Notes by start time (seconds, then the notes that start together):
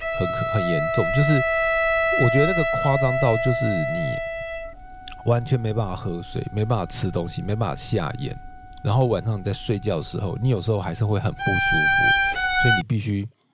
0.00 E5
4.73 F#5
11.39 G5
12.35 F#5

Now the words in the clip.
很可很严重，就是我觉得那个夸张到，就是你完全没办法喝水，没办法吃东西，没办法下咽，然后晚上在睡觉的时候，你有时候还是会很不舒服，所以你必须，